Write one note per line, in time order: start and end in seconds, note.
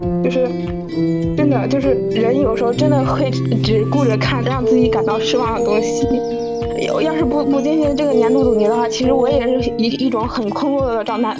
0.00 0.91 F3
0.92 1.37 E3
1.37 1.83 C3
1.84 2.76 G3
2.77 4.60 C3
4.60 5.52 A3
5.55 8.08 A#3
8.08 9.00 A3
9.02 9.92 A#3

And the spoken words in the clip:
就是真的，就是人有时候真的会只顾着看让自己感到失望的东西。要要是不不进行这个年度总结的话，其实我也是一一种很空落落的状态。